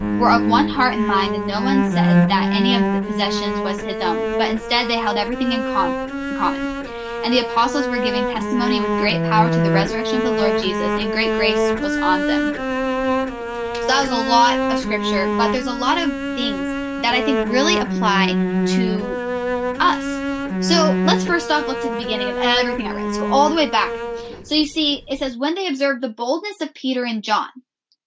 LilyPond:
\new Staff \with { instrumentName = "cello" } { \time 4/4 \tempo 4 = 79 gis,4 gis4 g8 f8 g4 | gis4 a4 ais4 c'4 | cis'4 ais4 b4 gis4 | e4 a4 gis8 a4 d'8~ |
d'8 c'4 ais4 c'4 gis8~ | gis8 cis'2 a8 gis8 fis8~ | fis4 b4 cis'4 fis4 | ais4 b4 gis4 ais4 | }